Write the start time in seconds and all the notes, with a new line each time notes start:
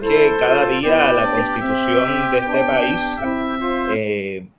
0.00 A3 E4 A4 C5
0.43 F4
0.82 B3 E4 G4 D5
1.20 D4
1.60 C4 E5
2.39 B3 D4 G5
3.16 C4 E4 E5
3.57 F4 C5